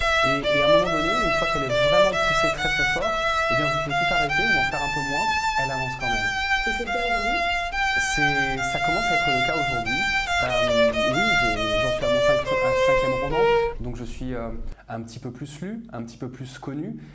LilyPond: \new Staff \with { instrumentName = "violin" } { \time 4/4 \tempo 4 = 140 e''4 d''4 e''2 | d''4 e''4 fis''4 e''4~ | e''4 f''4 g''4 a''4~ | a''2 g''2 |
f''2 g''2 | f''2. g''4 | f''8 dis''8 d''8 dis''8 f''4 dis''4 | d''4 c''2 ais'4 | }